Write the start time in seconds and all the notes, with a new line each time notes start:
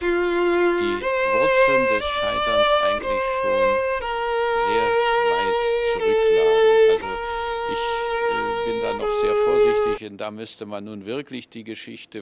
0.01 F4
1.00 C5
2.00 D5
3.02 C5
4.00 A#4
5.99 A4
7.01 A#4
9.00 G#4